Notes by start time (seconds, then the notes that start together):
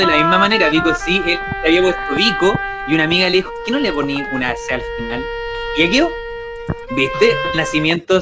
0.01 E4
0.49 A4
0.74 F4
0.99 G4
3.44 A#4
4.16 G#4
4.43 A#4
6.87 C5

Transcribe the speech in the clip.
de la misma manera. Vico sí, él se había puesto Vico y una amiga le dijo, ¿qué no le poní una C al final? Y aquí, ¿viste? Nacimiento